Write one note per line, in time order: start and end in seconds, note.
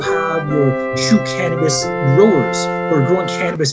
0.00 0.47 G3
0.00 1.80 G4
0.00 0.46 B4
0.00 0.44 G5
0.47 0.91 C4
0.47 3.55 C5
0.47 1.56 E5
0.92 1.80 C3
1.56 3.55 F5
1.81 3.55 F3
1.81 3.55 A4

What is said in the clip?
have your true cannabis growers who are growing cannabis